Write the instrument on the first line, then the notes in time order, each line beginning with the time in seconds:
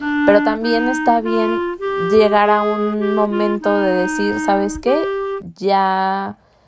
clarinet
0.00 D4
0.60 D#4
1.22 F4
1.78 G4
2.40 G#4
2.98 G4
3.28 F4
3.59 D#4
4.83 G4